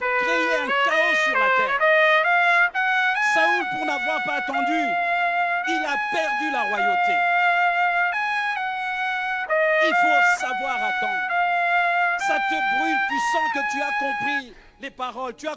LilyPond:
\new Staff \with { instrumentName = "trumpet" } { \time 4/4 \tempo 4 = 133 b'4. cis''8 dis''4 c''8. cis''16 | dis''4 f''4 fis''4 gis''4 | fis''2 f''2~ | f''8 fis''8 gis''2 f''4~ |
f''2 gis''4 fis''4~ | fis''4 dis''4 f''4 fis''4~ | fis''4 f''2 g''4~ | g''4 ais''4 gis''2 | }